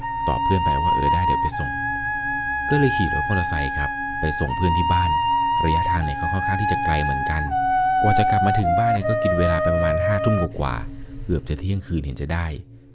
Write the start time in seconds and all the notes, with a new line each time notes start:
0.00 A#5
1.51 G#5
4.48 A#5
6.00 G#5
7.48 F#5
8.61 F5
9.00 D#5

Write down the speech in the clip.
ตอบเพื่อนไปว่าเออได้เดี๋ยวไปส่งก็เลยขี่รถมอเตอร์ไซค์ครับไปส่งเพื่อนที่บ้านระยะทางเนี่ยก็ค่อนข้างที่จะไกลเหมือนกันกว่าจะกลับมาถึงบ้านเนี่ยก็กินเวลาไปประมาณห้าทุ่มกว่าเกือบจะเที่ยงคืนเห็นจะได้